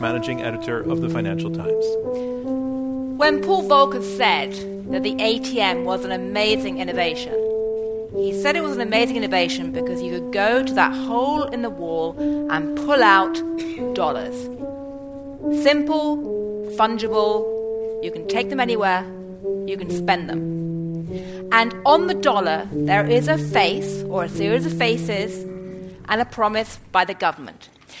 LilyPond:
\new Staff \with { instrumentName = "tuba" } { \time 4/4 \tempo 4 = 74 e'4 e4 a8 b8 c'4 | g2 c'4 b4 | c'8 b8 a4 g4 c'4 | b4 c'4 cis'4 d'4 |
e'4 b4 cis'4 d'4 | gis4 a4. g8 fis4 | g8 f8 e4 fis4 g4 | d4 g4 e4 fis4 | }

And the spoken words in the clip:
managing editor of the Financial Times. When Paul Volcker said that the ATM was an amazing innovation, he said it was an amazing innovation because you could go to that hole in the wall and pull out dollars. Simple, fungible, you can take them anywhere, you can spend them. And on the dollar, there is a face or a series of faces and a promise by the government.